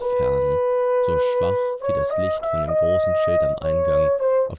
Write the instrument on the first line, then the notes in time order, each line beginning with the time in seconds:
horn
0.00 B4
1.80 C#5
2.09 D#5
2.42 E5
2.67 D#5
3.60 C#5
4.19 C5